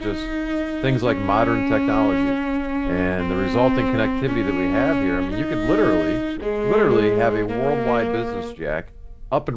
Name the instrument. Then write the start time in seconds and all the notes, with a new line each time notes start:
viola
0.00 D#4
1.03 C#4
3.18 C4
4.27 C#4
5.30 D#4
6.41 G#3
7.48 A#3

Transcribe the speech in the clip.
just things like modern technology and the resulting connectivity that we have here, I mean, you could literally, literally have a worldwide business, Jack, up and